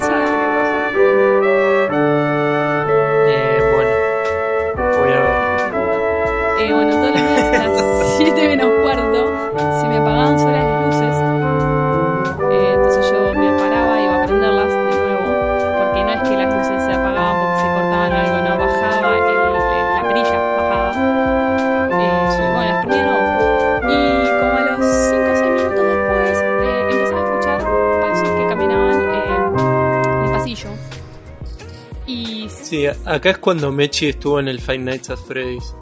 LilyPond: <<
  \new Staff \with { instrumentName = "trumpet" } { \time 4/4 \tempo 4 = 63 d''4. e''8 fis''4 e''4~ | e''4 d''4 e''4 fis''4 | e''2 fis''2~ | fis''4 d''4 a''4 g''4~ |
g''2 a''4 g''8 a''8 | f''8 a''8 g''2 a''4 | g''4 f''4 dis''4 d''4 | dis''8 d''8 c''4 b'4 c''4 | }
  \new Staff \with { instrumentName = "horn" } { \time 4/4 a'4 b'8 cis''8 d''4 cis''4~ | cis''4 b'4 a'2 | b'4 a'2.~ | a'4 g'4 c''4 b'4 |
d''4 c''2.~ | c''4 d''4 c''2 | b'8 c''8 d''4 c''4 b'4~ | b'4 c''8 gis'8 g'2 | }
  \new Staff \with { instrumentName = "trombone" } { \time 4/4 fis'4 g'4 a'2~ | a'4 fis'4 e'4 d'4~ | d'4 cis'4 d'2 | c'4 b4 g'8 fis'8 g'4~ |
g'8 f'8 e'4 f'4 e'4 | f'2 e'4 f'8 e'8 | d'4 g'2.~ | g'8 f'8 dis'4 d'8 dis'16 f'16 dis'4 | }
  \new Staff \with { instrumentName = "tuba" } { \time 4/4 d'4 g4 d4 a4~ | a4 b4 cis'4 d'4 | g4 a4 d2~ | d8 e16 fis16 g4 d'4 g4 |
b4 c'4 f4. g8 | a4 ais4 c'4 f4 | g8 a8 b4 c'4 g4~ | g4 gis8 f8 g4 c4 | }
>>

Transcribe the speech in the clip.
Aparecía. tenebrosa en este momento? Eh, bueno, voy a ver. Hijos de puta. Eh, bueno, todos los días a las 7 menos cuarto se me apagaban solas las luces. Eh, entonces yo me paraba, iba a prenderlas de nuevo. Porque no es que las luces se apagaban porque se cortaban o algo, no, bajaba el- el- la perilla, bajaba. Eh, Sí. Bueno, las prendía de nuevo. Y como a los 5 o 6 minutos después eh, empezaba a escuchar pasos que caminaban eh, en el pasillo. Y Sí, acá es cuando Mechi estuvo en el Five Nights at Freddy's.